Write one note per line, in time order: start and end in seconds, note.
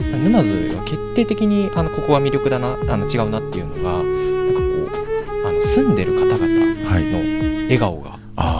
0.00 0.75 D#4
0.76 3.75 G#4
3.75 4.87 F#4
4.87 5.06 G#4
5.06 5.25 A4
5.27 6.02 G#4
6.02 6.38 F#4
6.38 6.75 E4
6.75 7.88 D#4